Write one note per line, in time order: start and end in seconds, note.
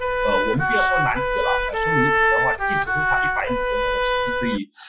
0.00 0.57 B4
0.58 1.15 F#4
1.15 1.72 B4
1.72 2.58 A4
2.58 2.85 G4
2.85 3.42 F#4
3.45 4.58 B4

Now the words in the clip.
呃，我们不要说男子了，呃，说女子的话，即使是他一百米的那个成绩，对于